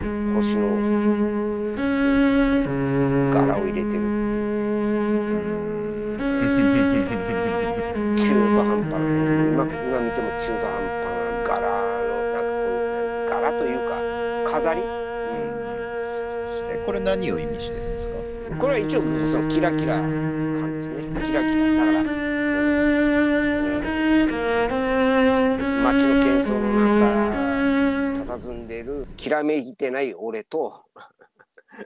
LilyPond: \new Staff \with { instrumentName = "cello" } { \time 4/4 \tempo 4 = 68 gis2 cis'4 cis4 | gis2. cis'4 | ais4 gis4 dis4 ais4~ | ais1~ |
ais1~ | ais4 dis2. | dis'4 d'2 dis'8 ais8 | c'4 cis'4 gis4 cis'4 | }